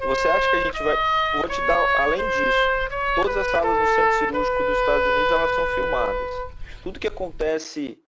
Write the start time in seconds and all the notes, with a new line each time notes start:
0.00 C5
0.74 D#5
1.48 C#5
2.17 C5
2.90 C#5
3.26 B4
3.62 A4
4.33 B4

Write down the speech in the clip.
Você acha que a gente vai? Vou te dar além disso. Todas as salas no centro cirúrgico dos Estados Unidos elas são filmadas. Tudo que acontece